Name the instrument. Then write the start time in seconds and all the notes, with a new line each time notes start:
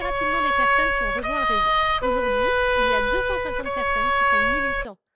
oboe
0.00 C#5
1.22 D#5
2.01 B4
3.64 C#5